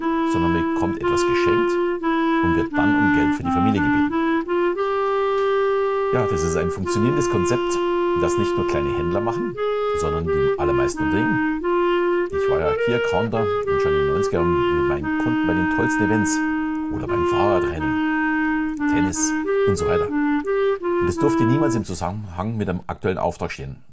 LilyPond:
\new Staff \with { instrumentName = "clarinet" } { \time 4/4 \tempo 4 = 88 e'4. f'4. e'4 | d'4 c'8 d'8 e'8 f'8 g'4~ | g'2 f'2~ | f'2 gis'4 g'8 f'8 |
dis'4 f'4 g'8 a'16 ais'8. gis'8 | g'4 f'4 dis'2~ | dis'4 f'4 dis'4. d'8 | dis'8 g'8 gis'8 d'8 g'8 f'8 e'4 | }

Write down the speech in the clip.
sondern bekommt etwas geschenkt und wird dann um Geld für die Familie gebeten. Ja, das ist ein funktionierendes Konzept, das nicht nur kleine Händler machen, sondern die allermeisten Unternehmen. Ich war ja Key Accounter und schon in den 90 ern mit meinen Kunden bei den tollsten Events oder beim Fahrradtraining, Tennis und so weiter. Und es durfte niemals im Zusammenhang mit einem aktuellen Auftrag stehen.